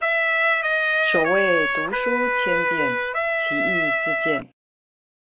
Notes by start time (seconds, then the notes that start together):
0.01 E5
0.62 D#5
1.24 C#5
1.91 B4
3.13 E5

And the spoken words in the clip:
所谓读书千遍，奇异之见。